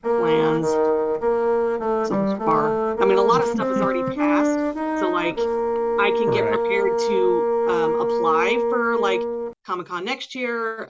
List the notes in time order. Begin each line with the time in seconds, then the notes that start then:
0.03 A#3
0.60 D#3
1.20 A#3
1.79 A3
2.09 G3
2.38 A3
2.95 A#3
3.58 C4
4.15 D4
4.74 D#4
5.35 A#3